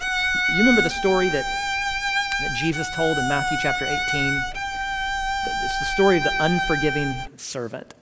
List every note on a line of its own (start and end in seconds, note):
0.00 0.90 F#5
0.90 2.71 G5
2.72 4.54 F#5
4.54 7.27 G5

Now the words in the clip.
You remember the story that that Jesus told in Matthew chapter 18. It's the story of the unforgiving servant.